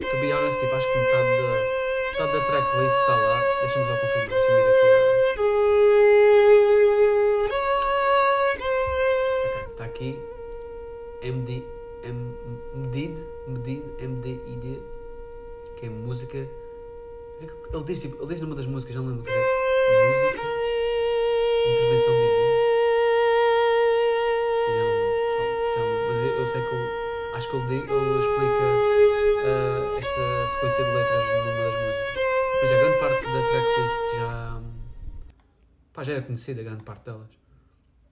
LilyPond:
\new Staff \with { instrumentName = "violin" } { \time 4/4 \tempo 4 = 56 c''2 cis''2 | c''4 gis'2 cis''4 | c''4 ais'2.~ | ais'1~ |
ais'2 c''4 ais'4~ | ais'1~ | ais'2 gis'2 | cis''2 c''4 ais'4 | }